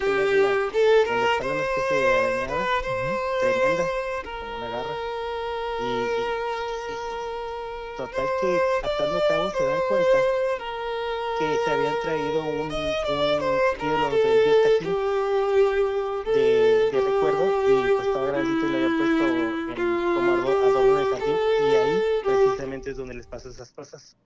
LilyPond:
\new Staff \with { instrumentName = "violin" } { \time 4/4 \tempo 4 = 85 g'4 a'8 ais'8 c''4. b'8 | c''2 ais'2~ | ais'2.~ ais'8 c''8~ | c''8 d''4 c''4. ais'4~ |
ais'2 dis''8 d''8 c''8 ais'8 | a'4 g'2 a'4 | g'2 e'2 | f'4 g'4 a'4. g'8 | }